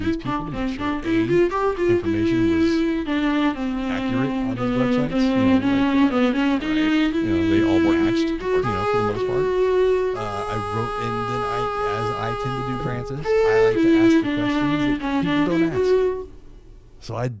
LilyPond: \new Staff \with { instrumentName = "viola" } { \time 4/4 \tempo 4 = 118 e'8 d'8 c'8 d'8 e'8 f'8 g'8 f'8 | e'2 d'4 c'4~ | c'4 b4 c'4 cis'4 | b8 cis'8 dis'4 e'2~ |
e'8 fis'8 gis'4 fis'2 | gis'1~ | gis'2 a'4 e'4 | d'4. cis'8 d'8 e'8 fis'4 | }